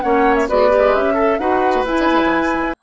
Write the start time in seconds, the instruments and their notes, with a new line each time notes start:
0.00 bassoon A#3, clarinet C#4, oboe C#5, flute F#5
0.34 flute E5
0.48 bassoon B3, clarinet F#4, oboe B4, flute D5
0.69 clarinet G4
0.94 bassoon C#4, flute E5
1.13 oboe A4, clarinet A4
1.38 bassoon D#4, clarinet F#4, oboe B4, flute F#5
1.84 bassoon E4, clarinet E4, flute G#5